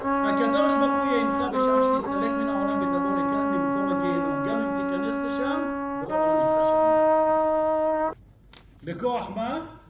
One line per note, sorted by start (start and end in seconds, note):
0.00 1.51 C#4
1.51 2.02 C4
2.05 6.09 C#4
6.09 8.12 D#4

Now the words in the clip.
הקדוש ברוך הוא יהיה עמך בשעה שתסתלק מן העולם ותבוא לכאן למקום הגיהנום. גם אם תיכנס לשם, בורא העולם איתך שם. בכוח מה?